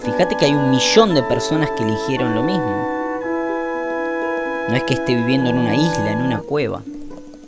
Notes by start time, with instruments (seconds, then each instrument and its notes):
0.00 tuba B3, trombone D4, horn B4, trumpet G#5
1.05 tuba C#4, trombone E4, horn A4, trumpet A5
2.12 tuba D#4, trombone F#4, horn B4
3.20 trombone E4, tuba E4, trumpet G#5
5.36 tuba E3, trombone D4